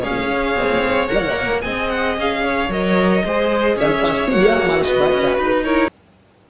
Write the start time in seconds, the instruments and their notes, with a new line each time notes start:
0.00 cello C#4, viola G#4, violin C#5 F5
0.54 cello C4
1.07 cello A#3, viola A#4, violin F#5
1.61 cello C4, viola G#4, violin D#5 G#5
1.89 violin F#5
2.17 cello C#4, violin F5
2.43 violin C#5
2.68 cello F#3, viola A#4, violin D#5
3.24 cello G#3, viola G#4, violin C5
3.75 cello C#4, violin C#5 E5
4.28 cello A#3, viola F#4, violin F#5
4.82 cello B3, violin B4 D#5
5.12 cello C#4
5.36 cello D#4, violin B4
5.64 viola E4, violin A#4 C#5